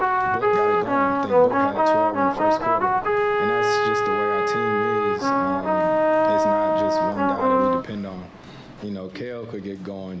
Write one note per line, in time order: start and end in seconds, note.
0.00 0.41 F#4
0.41 0.85 G#4
0.85 1.28 C#4
1.28 1.50 B3
1.52 1.73 C#4
1.76 2.14 D#4
2.14 2.35 C#4
2.38 2.60 D#4
2.61 2.80 E4
2.80 3.02 F#4
3.04 5.20 G#4
5.20 5.63 C#4
5.63 7.15 D#4
7.15 7.37 C#4
7.40 7.83 C4